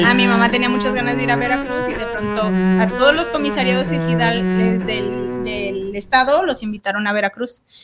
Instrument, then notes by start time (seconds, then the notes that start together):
cello
0.00 G3
0.51 G#3
0.96 C#3
1.44 C#4
1.66 B3
1.96 A#3
2.17 G#3
2.41 F#3
2.89 B3
3.17 A#3
3.38 G#3
3.58 F#3
3.86 E3
4.33 F#3
4.83 B2